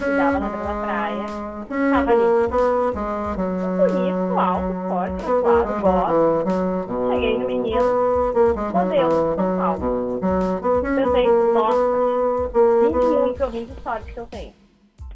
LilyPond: \new Staff \with { instrumentName = "bassoon" } { \time 4/4 \tempo 4 = 144 cis'4 gis2. | cis'4 ais4 b4 gis4 | fis1~ | fis8 b8 ais8 gis8 fis8 e4 fis8~ |
fis8 b,2 b4. | ais8 gis8 fis8 e4 fis4 b,8~ | b,8 fis4 b8 cis'8 b8 ais4 | b2 ais4 b4 | }